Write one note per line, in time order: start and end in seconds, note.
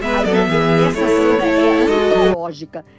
0.00 0.23 G#3
0.00 0.96 B3
0.00 0.25 B4
0.00 0.24 E5
0.24 0.47 F#3
0.24 0.49 A4
0.24 0.33 D5
0.33 0.92 E5
0.47 0.93 E3
0.47 0.96 G#4
0.93 1.16 A3
0.93 1.42 A3
0.93 1.41 E4
0.93 1.87 C#5
1.16 1.40 B3
1.40 1.87 A3
1.40 1.89 E4
1.40 2.34 A4
1.87 2.10 G#3
1.87 2.34 F#4
1.87 2.34 D#5
2.14 2.34 F#3